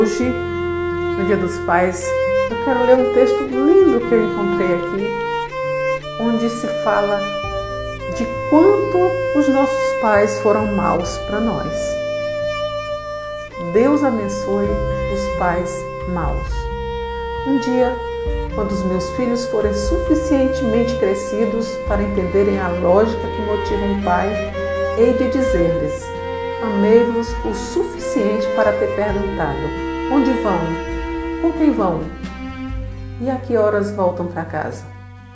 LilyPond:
\new Staff \with { instrumentName = "violin" } { \time 4/4 \tempo 4 = 60 f'2 c''8 ais'8 gis'8 g'8 | f'4 ais'8 c''8 d''2 | c''2. d''4~ | d''4. c''2~ c''8~ |
c''8 ais'2 c''4.~ | c''2. ais'4 | dis''8 cis''8 c''4 ais'2 | c''4 ais'2. | }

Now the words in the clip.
Hoje, no Dia dos Pais, eu quero ler um texto lindo que eu encontrei aqui, onde se fala de quanto os nossos pais foram maus para nós. Deus abençoe os pais maus. Um dia, quando os meus filhos forem suficientemente crescidos para entenderem a lógica que motiva um pai, hei de dizer-lhes: Amei-vos o suficiente para ter perguntado: Onde vão? Com quem vão? E a que horas voltam para casa?